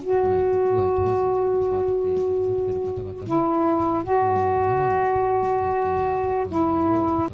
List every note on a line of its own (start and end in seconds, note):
0.00 3.24 F#4
3.24 4.03 E4
4.03 6.46 F#4
6.48 7.28 E4